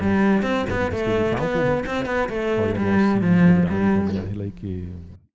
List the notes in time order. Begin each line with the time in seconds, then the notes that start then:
0.00 G3
0.42 C4
0.70 B3
0.91 A3
1.37 B3
1.86 C4
2.05 B3
2.29 A3
2.76 G3
3.21 F3
3.69 G3